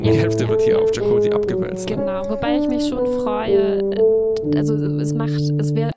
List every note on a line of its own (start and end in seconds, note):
0.01 0.46 A2
0.46 0.96 A3
0.99 1.46 G#3
1.46 1.95 F#3
1.95 2.43 C#4
2.43 2.92 D4
2.95 3.44 B3
3.46 3.95 G3
3.95 4.42 A3
4.42 5.90 D3